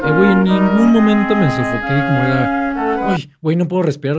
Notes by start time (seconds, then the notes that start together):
0.00 A#2 C#4 F4 A#4
0.44 G3 D#4 A#4 D#5
0.71 C#4
0.93 G#3 C4 G#4
1.80 C#4 F5
2.73 A3 A4 F#5
2.96 G#3 B4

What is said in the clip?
Eh, güey, en ningún momento me sofoqué como era. Uy, güey, no puedo respirar.